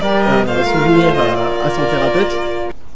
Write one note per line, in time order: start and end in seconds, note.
0.00 0.46 G3
0.00 0.45 G4
0.00 0.46 A#4
0.00 0.22 D5
0.22 0.45 D#5
0.46 1.33 A3
0.46 2.72 F4
0.46 0.65 C5
0.46 1.14 F5
0.65 0.88 A#4
0.92 1.37 C5
1.14 1.35 D#5
1.33 2.69 A#3
1.33 2.72 A#4
1.33 2.71 D5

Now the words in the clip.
un souvenir à, son thérapeute.